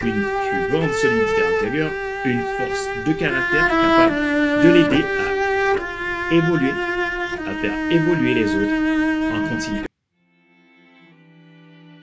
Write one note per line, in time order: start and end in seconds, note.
0.01 0.81 G4
0.81 1.64 A4
1.64 3.28 G4
3.29 3.69 F4
3.69 4.08 E4
4.08 4.90 D4
4.94 5.76 G4
5.77 7.37 F4
7.37 9.84 D#4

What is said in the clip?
une plus grande solidité intérieure, une force de caractère capable de l'aider à évoluer, à faire évoluer les autres en continu.